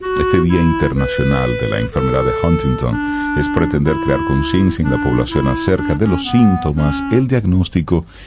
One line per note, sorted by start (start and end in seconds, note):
0.00 0.46 F#4
0.46 0.94 E4
0.95 1.91 B4
1.91 2.87 A4
2.88 3.81 D4
3.81 4.77 E4
4.80 5.27 D4
5.27 5.73 E4
5.73 5.97 D4
6.01 6.23 C#4
6.23 6.71 B3
6.73 7.21 C#4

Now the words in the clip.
este Día Internacional de la Enfermedad de Huntington es pretender crear conciencia en la población acerca de los síntomas, el diagnóstico